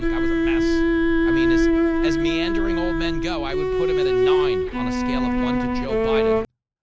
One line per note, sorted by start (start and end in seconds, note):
0.00 3.49 E4
3.49 4.67 F#4
4.72 5.89 B3
5.89 6.45 A3